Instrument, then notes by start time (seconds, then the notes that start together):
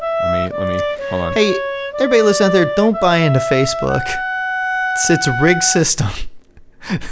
clarinet
0.00 E5
0.49 D5
0.98 C#5
1.92 D5
2.92 E5
3.87 F#5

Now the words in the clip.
let me let me hold on. Hey, everybody listen out there, don't buy into Facebook. It's it's a rigged system.